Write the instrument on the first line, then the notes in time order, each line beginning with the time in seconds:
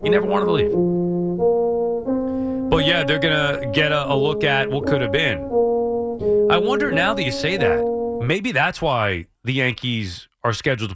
tuba
0.02 G#3
0.72 F3
1.38 A#3
2.05 C4
2.75 C#4
4.11 G#3
4.84 C#4
5.50 A#3
6.19 G#3
6.90 C#4
7.57 A#3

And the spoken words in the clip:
He never wanted to leave. But yeah, they're going to get a, a look at what could have been. I wonder now that you say that, maybe that's why the Yankees are scheduled to